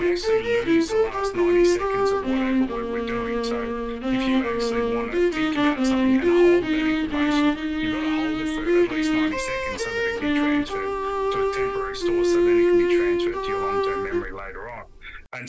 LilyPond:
\new Staff \with { instrumentName = "viola" } { \time 4/4 \tempo 4 = 135 f'8 a'8 ais'8 e'8 a'8 g'8 f'4 | g'4 c'4 ais2~ | ais4 c'4 ais4. f'8 | dis'8 d'8 c'4 f'4 dis'4 |
d'4 dis'2~ dis'8 f'8 | dis'4 c''4 ais'4 d'4 | g'2. f'4~ | f'2 g'4.~ g'16 f'16 | }